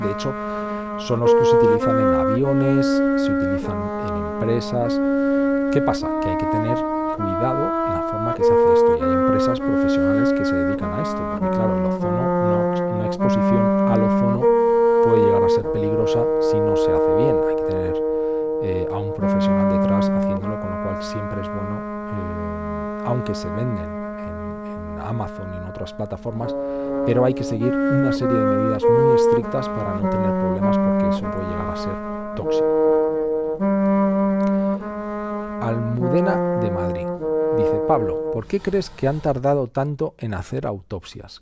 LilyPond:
\new Staff \with { instrumentName = "bassoon" } { \time 4/4 \tempo 4 = 50 gis4 ais8 c'8 cis'4 gis4 | cis'4 dis'4 e'4 ais8 c'8 | cis'4 gis8 fis8 f4 g4 | ais4 dis2. |
g4 gis2.~ | gis2 cis4 cis'8 c'8 | ais8 gis8 fis8 g8 gis4 dis4 | g4 gis4 f4 dis4 | }